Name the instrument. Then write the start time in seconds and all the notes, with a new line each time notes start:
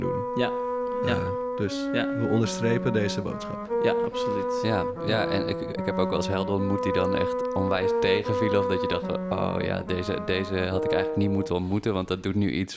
bassoon
0.00 B3
1.64 C#4
2.42 F#3
3.28 G#3
3.68 A#3
4.11 B3
4.94 E3
5.75 F#3
6.55 B3
7.79 A#3
8.22 B3
9.01 F#3
9.86 G#3
10.68 D#3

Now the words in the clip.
doen. ja, ja, Eh, dus Ja. we onderstrepen deze boodschap. ja, absoluut. Ja, ja, en ik, ik heb ook wel eens helden ontmoet die dan echt onwijs tegenvielen. Of dat je dacht van, oh ja, deze, deze had ik eigenlijk niet moeten ontmoeten. Want dat doet nu iets